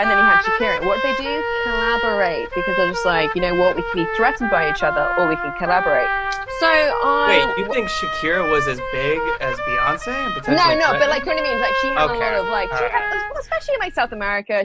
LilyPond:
\new Staff \with { instrumentName = "oboe" } { \time 4/4 \tempo 4 = 144 g'4 a'8 b'8 c''4 ais'4~ | ais'2 c''4 ais'8 a'8 | c''4 ais'8 a'4 g'4 f'8~ | f'4. g'2 c''8~ |
c''8 ais'2 dis''4. | d''4 c''4 ais'8 c''8 d''4 | dis''4 gis'8 cis''4. c''4~ | c''4 ais'2 gis'4 | }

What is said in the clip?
and then he had Shakira. What did they do? Collaborate because they're just like, you know what, we can be threatened by each other or we can collaborate. So I. Wait, you think Shakira was as big as Beyonce and potentially? no, no, but like, you know what I mean? Like, she had a lot of like, she had, especially in like South America,